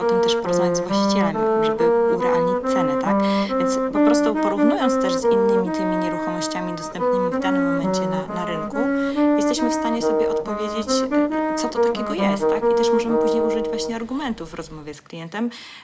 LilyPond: \new Staff \with { instrumentName = "bassoon" } { \time 4/4 \tempo 4 = 138 ais4 f4 g4 a4 | ais4 b4 c'4 g4 | c'4 d'4 dis'8 d'8 c'4 | ais4 dis'2. |
b8. c'16 cis'4 fis4 gis4 | cis'4 d'4 dis'4 dis4 | gis4 c'8 d'8 dis'4 ais8 gis8 | g8 dis8 ais4 dis2 | }